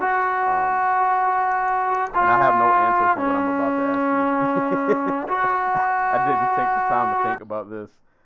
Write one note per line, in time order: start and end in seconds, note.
0.00 2.11 F#4
2.14 3.17 F4
3.17 5.27 C#4
5.28 7.38 F#4